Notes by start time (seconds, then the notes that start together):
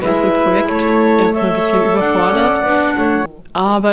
0.00 G#3 E4 B4 E5
0.68 A3 A4 C#5
1.33 A4 C#5 E5
1.95 D4 D5 F#5
2.29 C#4
2.62 B3 D4
2.97 A3 C#5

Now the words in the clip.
ersten Projekt erstmal ein bisschen überfordert aber